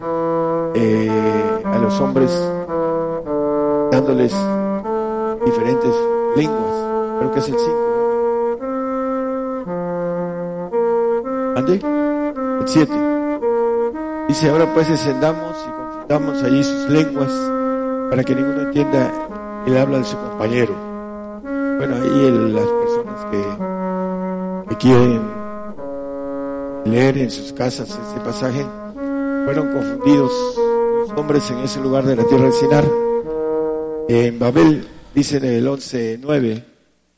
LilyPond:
\new Staff \with { instrumentName = "bassoon" } { \time 4/4 \tempo 4 = 56 e4 a8 g8 f8 e8 d4 | g8 a8 ais4 a4 ais4 | c'4 f4 ais8 c'8 d'8 c'8 | d'8 ais8 dis'2 cis'4 |
c'4 cis'8 dis'8 gis2 | cis'8 c'8 ais8 gis8 fis4 gis4 | cis2 gis4 cis'4 | b8 ais8 gis4 ais4 dis4 | }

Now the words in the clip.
eh, a los hombres dándoles diferentes lenguas. Creo que es el 5, ¿verdad? ¿Ande? El 7. Dice, ahora pues descendamos y confundamos allí sus lenguas para que ninguno entienda el habla de su compañero. Bueno, ahí las personas que, que quieren leer en sus casas este pasaje fueron confundidos los hombres en ese lugar de la tierra de Sinar. En Babel, dicen en el 11.9,